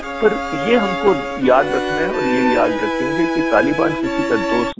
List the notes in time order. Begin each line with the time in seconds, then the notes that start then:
0.00 C#4 G#4 C#5 F5
1.40 D4 F#4 B4 F#5
2.09 D#4 A5
2.63 E4 G#5
2.82 E4
4.02 C#4 C#5 A5